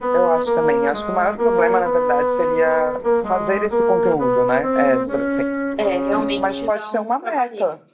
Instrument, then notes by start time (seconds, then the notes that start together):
bassoon
0.00 B3
0.45 A#3
0.92 G#3
1.37 A#3
1.83 B3
3.03 A#3
3.23 G#3
3.70 A#3
4.18 B3
4.62 C4
5.07 C#4
5.78 C#3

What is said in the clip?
Eu acho também. Acho que o maior problema, na verdade, seria fazer esse conteúdo, né? Uhum. Extra, assim. É, realmente. Mas pode ser um uma meta.